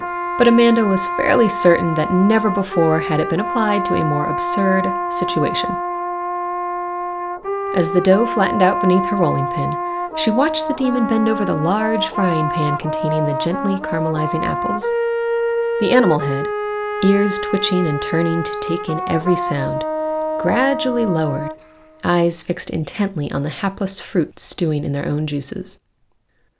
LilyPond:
\new Staff \with { instrumentName = "trombone" } { \time 4/4 \tempo 4 = 89 f'1 | g'4 f'2.~ | f'2. g'4 | f'2. dis'4 |
cis'4. dis'8 f'4 dis'4 | cis'8 dis'8 f'4 ais'2 | gis'1 | fis'8 f'8 dis'2. | }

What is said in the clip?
But Amanda was fairly certain that never before had it been applied to a more absurd situation. As the dough flattened out beneath her rolling pin, she watched the demon bend over the large frying pan containing the gently caramelizing apples. The animal head, ears twitching and turning to take in every sound, gradually lowered, eyes fixed intently on the hapless fruit stewing in their own juices.